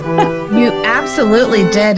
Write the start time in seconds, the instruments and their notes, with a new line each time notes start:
0.00 double bass E3, saxophone E4, viola G4, violin B4
0.46 double bass B3, saxophone D4
0.52 violin D5
0.96 saxophone C4, double bass C4, violin E5
1.42 double bass A3, viola A4, violin F#5